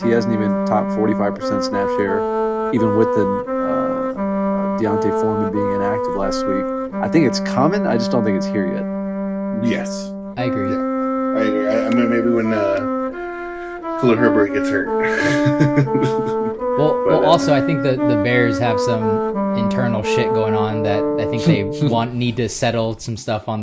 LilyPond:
\new Staff \with { instrumentName = "bassoon" } { \time 4/4 \tempo 4 = 87 g2 c'8 b8 a4 | b4 c'4 g4 a4 | b4 c'4 g2~ | g2. c'4~ |
c'2 e'8 c'8 f'4 | e'8 d'8 cis'8 a8 d'4 a4 | b4 cis'4 d'8 cis'8 b8 a8 | g4 a4 d2 | }